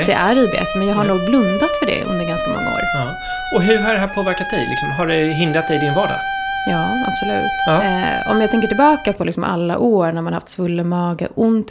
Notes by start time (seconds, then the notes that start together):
0.01 D#5
1.02 D5
2.04 D#5
2.55 F5
3.04 F#5
4.07 G#5
5.07 G5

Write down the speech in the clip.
Att det är IBS. Men jag har Nej. nog blundat för det under ganska många år. ja. Och hur har det här påverkat dig? Liksom, har det hindrat dig i din vardag? Ja, absolut. Ja. Eh, om jag tänker tillbaka på liksom alla år när man haft svullen mage, ont